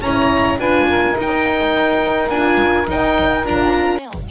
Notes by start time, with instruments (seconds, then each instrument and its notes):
0.00 double bass C#4, horn E4, saxophone C#5, oboe A#5
0.58 double bass D4, horn F4, saxophone B4, oboe G#5
0.89 saxophone A#4
1.17 double bass D#4, horn D#4, oboe G5
2.29 double bass D4, horn F4, oboe G#5
2.86 horn D#4, double bass D#4, oboe G5
3.44 double bass D4, horn F4, oboe A#5